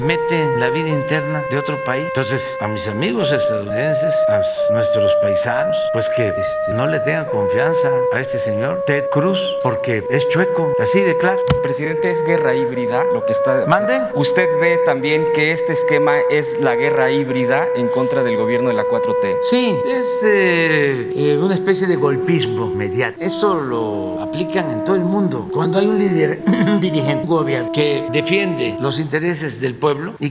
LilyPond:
\new Staff \with { instrumentName = "horn" } { \time 4/4 \tempo 4 = 66 ais'4 c''2~ c''8 d''8 | dis''4 d''4 dis''2 | b'4 cis''2 b'4~ | b'4 ais'4 b'8 cis''8 dis''8 b'8~ |
b'8 ais'8 b'4 ais'4 b'4~ | b'2. fis'4~ | fis'4. e'8 dis'2 | fis'4 e'8 dis'8 e'2 | }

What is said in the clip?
mete en la vida interna de otro país. Entonces, a mis amigos estadounidenses, a nuestros paisanos, pues que este, no le tengan confianza a este señor, Ted Cruz, porque es chueco, así de claro. Presidente, es guerra híbrida lo que está. ¿Manden? ¿Usted ve también que este esquema es la guerra híbrida en contra del gobierno de la 4T? Sí, es eh, eh, una especie de golpismo mediático. Esto lo aplican en todo el mundo. Cuando hay un líder, un dirigente, un gobierno que defiende los intereses del pueblo y